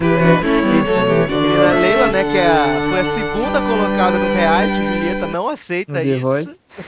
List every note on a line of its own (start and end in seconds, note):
0.00 0.41 E3
0.00 0.19 E4
0.00 0.19 G4
0.00 0.44 B4
0.19 0.42 D4
0.19 0.40 F#4
0.41 0.62 A3
0.41 0.63 C#4
0.41 0.83 E4
0.41 1.29 C#5
0.62 0.84 G3
0.62 0.85 B3
0.84 1.08 F#3
0.84 1.28 A3
0.84 1.06 A4
1.06 1.29 E3
1.06 1.27 G4
1.27 1.69 D3
1.27 1.92 D4
1.27 1.70 F#4
1.27 1.70 D5
1.69 2.12 A3
1.69 3.44 A4
1.69 2.12 E5
1.93 2.14 C#4
2.13 3.42 D3
2.13 5.34 D4
2.13 3.41 F#5
3.42 5.34 G3
3.42 5.34 B4
3.42 5.34 G5